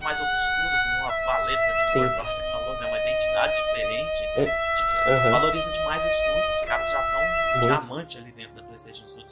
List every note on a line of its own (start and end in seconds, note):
0.00 1.09 F#5
1.09 2.20 E5
2.24 4.45 D#5
4.45 5.55 E5
5.55 6.66 D#5
6.67 7.78 E5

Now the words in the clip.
mais obscuro, com uma paleta de cor, você falou, né? Uma identidade diferente. É. Tipo, Aham. valoriza demais o estúdio. Os caras já são um Muito. diamante ali dentro da PlayStation Studios.